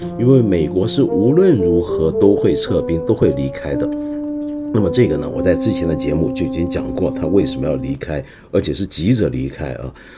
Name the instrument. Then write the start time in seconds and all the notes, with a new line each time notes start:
tuba
0.00 F3
1.06 A#3
1.57 A3
1.87 G3
2.12 A3
2.66 B3
3.20 C#4
3.71 D4
4.78 B3
5.31 C4